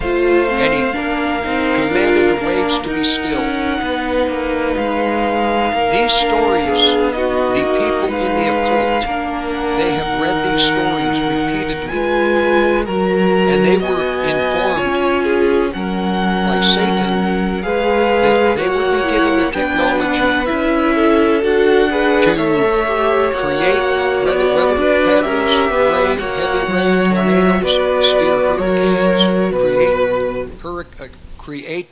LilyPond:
<<
  \new Staff \with { instrumentName = "violin" } { \time 4/4 \tempo 4 = 63 f''2. fis''4~ | fis''4 f''2~ f''8 dis''8~ | dis''8 f''4. fis''2~ | fis''8 gis''4 ais''4 gis''4.~ |
gis''8 fis''2 f''4 fis''8~ | fis''8 g''8 fis''8 e''4 fis''4 e''8~ | e''8 fis''4 d''4 e''4 fis''8~ | fis''8 e''8 d''4 cis''4 b'4 | }
  \new Staff \with { instrumentName = "violin" } { \time 4/4 c''4 ais'2. | b'2 ais'4 gis'8 fis'8~ | fis'8 b'4 ais'2~ ais'8~ | ais'8 b'4 ais'4 dis''4 cis''8 |
gis'8 ais'2 b'4 cis''8~ | cis''8 b'4. a'4 b'8 cis''8~ | cis''2 b'8 ais'8 b'8 cis''8~ | cis''4 b'4 ais'4 b'4 | }
  \new Staff \with { instrumentName = "viola" } { \time 4/4 f'8 c'8 d'8 dis'8 f'8 d'8 dis'4~ | dis'2~ dis'8 d'4 dis'8~ | dis'4. d'4 dis'4.~ | dis'8 f'4 fis'2 f'8~ |
f'8 cis'2 gis'4 fis'8 | e'8 d'4 e'4 fis'8 gis'8 a'8 | g'8 fis'2 g'4 fis'8~ | fis'1 | }
  \new Staff \with { instrumentName = "cello" } { \time 4/4 a4 ais8 c'8 d'8 ais8 dis'8 cis'8 | b8 ais8 gis4 ais4 b4 | ais8 gis4 ais4 dis4.~ | dis8 gis4 fis4 b4 cis'8~ |
cis'8 fis2 gis4 ais8~ | ais8 b4 cis'4 d'4 a8~ | a8 ais4 b8 d'8 cis'8 b8 ais8 | fis4 b4 fis4 b,4 | }
>>